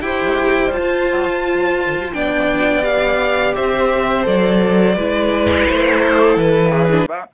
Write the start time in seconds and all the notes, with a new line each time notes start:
0.00 E4 G4 C5 G5
0.71 F4 A5
2.13 B3 D4 D5 G5
2.82 G4 F5
3.55 C4 C5 E5
4.22 F#3 A4 D5
4.95 G#3 E4 B4
5.66 A3 C5
6.01 A4
6.36 E3 B4
6.72 G#4
6.91 D4